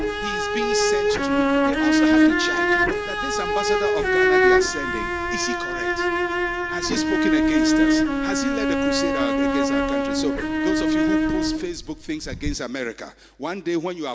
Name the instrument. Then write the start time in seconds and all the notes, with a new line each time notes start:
cello
0.00 G#4
1.17 C#4
1.74 D#4
2.29 F4
2.89 G#4
4.03 F#4
4.59 F4
6.93 D#4
8.06 C#4
10.40 D#4